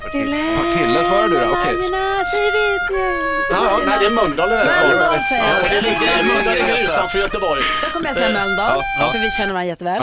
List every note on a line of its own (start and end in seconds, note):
0.00 2.17 D#5
2.17 2.90 F5
2.92 3.61 C#5
3.61 4.34 D#5
4.37 5.09 F5
5.09 5.82 G5
5.83 6.57 G#5
6.58 6.91 G5
6.91 7.28 F5
7.29 8.03 D#5
8.04 8.77 F5
8.78 9.52 G5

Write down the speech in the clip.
Partille. Partille svarar du då? Okej. Vargarna, säg vet jag inte Ja, nej, det är Mölndal det där. Mölndal säger jag. Ja, det ligger, Mölndal utanför Göteborg. Då kommer jag säga Mölndal, för vi känner varandra jätteväl.